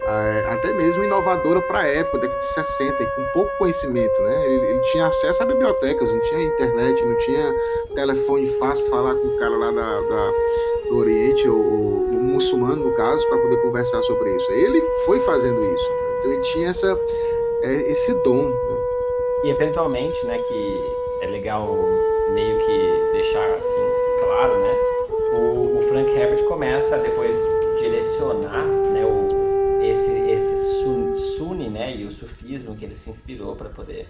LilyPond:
\new Staff \with { instrumentName = "horn" } { \time 4/4 \tempo 4 = 61 c''2 cis''2 | c''2 ais'2 | gis'2 ais'4 gis'4 | fis'4 ais'4 b'2~ |
b'4 ais'4 b'2~ | b'2 a'2 | b'4. a'8 gis'4 a'4~ | a'4 g'2. | }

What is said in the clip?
até mesmo inovadora para a época, década de 60, e com pouco conhecimento, né? Ele, ele, tinha acesso a bibliotecas, não tinha internet, não tinha telefone fácil para falar com o cara lá da, da do Oriente, ou, o muçulmano, no caso, para poder conversar sobre isso. Ele foi fazendo isso, então ele tinha essa, é, esse dom, né? E eventualmente, né, que é legal meio que deixar assim claro, né? O, o Frank Herbert começa a depois direcionar, né, o, esse esse sun, Sunni, né, e o sufismo que ele se inspirou para poder